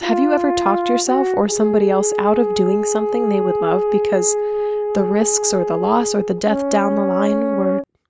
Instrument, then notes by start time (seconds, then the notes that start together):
horn
0.01 F4
1.06 F#4
1.46 G#4
6.44 C#4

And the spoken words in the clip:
Have you ever talked yourself or somebody else out of doing something they would love because the risks or the loss or the death down the line were